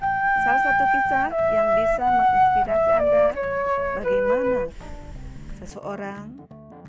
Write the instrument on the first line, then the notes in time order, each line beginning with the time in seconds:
flute
0.00 G5
1.30 E5
1.98 F#5
2.67 E5
2.98 D5
3.34 C#5
4.02 B4